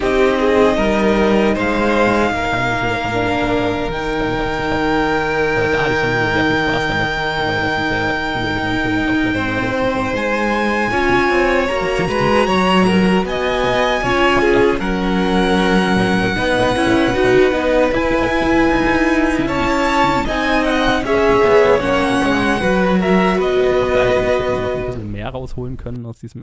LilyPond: <<
  \new Staff \with { instrumentName = "violin" } { \time 4/4 \tempo 4 = 77 dis''2 f''2~ | f''4 g''2.~ | g''1~ | g''4 gis''2 ais''4~ |
ais''4 gis''2 fis''4~ | fis''2. gis''4~ | gis''4 a''4 gis''8 fis''8 e''4 | fis''4. e''8 dis''2 | }
  \new Staff \with { instrumentName = "violin" } { \time 4/4 g'8 gis'8 ais'4 c''4 ais'4~ | ais'1~ | ais'1 | c''2 cis''4. b'8 |
cis''8 ais'8 dis''4 cis''8 gis'8 ais'4~ | ais'4 b'2.~ | b'4 cis''4 dis''4 cis''4~ | cis''4 b'8 ais'8 b'2 | }
  \new Staff \with { instrumentName = "viola" } { \time 4/4 dis'1 | d'4 dis'2.~ | dis'1~ | dis'2 f'4 fis'4~ |
fis'2 f'4 cis'4~ | cis'4 dis'8 e'8 fis'8 dis'8 e'4~ | e'2 dis'4 gis'4 | cis'4 fis'2. | }
  \new Staff \with { instrumentName = "cello" } { \time 4/4 c'4 g4 gis4 ais4~ | ais4 dis2.~ | dis2. dis'4 | c'4 gis4 cis'8 c'8 ais8 gis8 |
fis4 b4 cis'4 fis4~ | fis4 b8 cis'8 dis'8 b8 e'4 | dis'4 cis'4 c'4 cis'8 b8 | ais8 gis8 fis4 b2 | }
>>